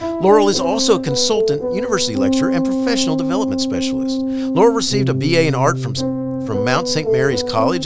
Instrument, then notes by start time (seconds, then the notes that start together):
tuba
0.00 E4
0.26 D4
0.54 C4
1.06 B3
1.32 A3
1.60 B3
2.13 C4
4.90 C3
5.97 C4
6.51 B3
7.04 A3
7.31 B3
7.56 C4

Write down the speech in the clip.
Laurel is also a consultant, university lecturer, and professional development specialist. Laurel received a BA in art from from Mount St. Mary's College